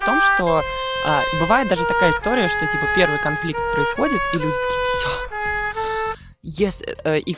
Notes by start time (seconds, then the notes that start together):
0.00 G4
0.46 C5
1.75 A#4
2.21 G#4
3.53 A#4
3.95 C#5
4.39 B4
5.30 G#4
5.74 A4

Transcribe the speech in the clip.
том, что а, бывает даже такая история, что типа первый конфликт происходит, и люди такие, все. и